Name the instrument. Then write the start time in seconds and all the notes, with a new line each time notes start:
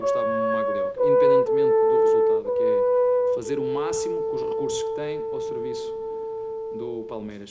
horn
0.00 C#5
0.96 B4
1.45 A4
2.44 B4
3.42 A4